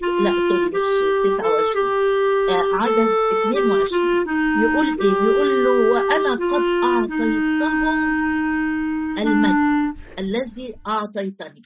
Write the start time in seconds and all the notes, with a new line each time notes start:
0.00 F4
0.71 G4
1.41 A4
1.74 G4
2.83 A4
3.53 G4
3.90 F4
4.25 D#4
4.97 G4
6.38 F4
7.07 D#4
9.22 D4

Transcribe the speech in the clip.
لا سوري مش 29 عدد 22 يقول إيه؟ يقول له وأنا قد أعطيتهم المجد. الذي أعطيتني.